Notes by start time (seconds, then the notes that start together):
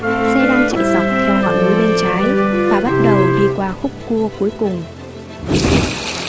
0.00 A3 C4 A4 F5
0.37 D4 B4
0.73 G3 E4 C5 E5
1.08 C4
1.41 F3 A4 D5
2.16 G3 G4 B4
2.51 F4
2.85 C3 E4 G4 C5